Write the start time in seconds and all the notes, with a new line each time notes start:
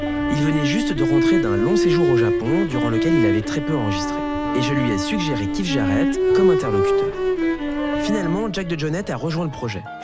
0.00 D4
0.96 E4
1.44 F4
2.45 E4
2.72 D4
2.92 E4
3.44 D4
5.66 C#4
6.14 F#4
6.61 G4
7.14 F#4
7.37 E4
7.58 D4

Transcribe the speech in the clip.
Il venait juste de rentrer d'un long séjour au Japon, durant lequel il avait très peu enregistré. Et je lui ai suggéré Keith Jarrett comme interlocuteur. Finalement, Jack de Jonette a rejoint le projet